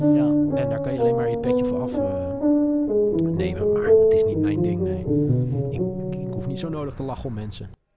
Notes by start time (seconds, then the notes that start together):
0.00 D4
0.50 C#4
0.98 A#3
1.44 B3
1.94 C#4
2.40 D4
2.88 G#3
3.12 E3
3.37 F#3
3.59 G#3
3.85 A3
4.32 D#3
4.56 F3
4.78 F#3
5.06 D3
5.27 B2
5.51 C#3
5.77 F#3